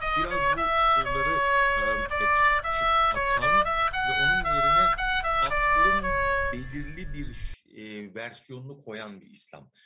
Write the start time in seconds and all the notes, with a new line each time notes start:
0.00 D#5
0.30 C#5
0.56 E5
1.04 C#5
2.10 D5
2.63 E5
3.14 C#5
3.41 D5
3.64 E5
3.93 F#5
4.44 E5
4.97 F#5
5.23 E5
5.49 D5
6.02 C#5